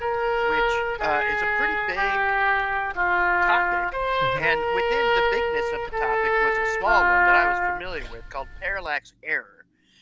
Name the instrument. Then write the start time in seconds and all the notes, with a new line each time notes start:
oboe
0.00 A#4
0.98 G#4
1.95 G4
2.95 F4
3.92 C5
4.40 A#4
5.92 A4
6.85 F4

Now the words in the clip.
which uh, is a pretty big topic. Mhm. And within the bigness of the topic was a small one that I was familiar with called parallax error,